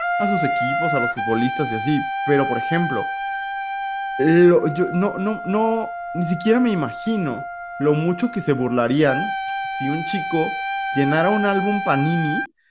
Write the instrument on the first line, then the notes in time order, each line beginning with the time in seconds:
trumpet
0.00 F5
1.16 G5
4.54 F5
9.06 G5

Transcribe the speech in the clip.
a sus equipos, a los futbolistas y así, pero por ejemplo, lo- yo no, no, no, ni siquiera me imagino lo mucho que se burlarían si un chico llenara un álbum Panini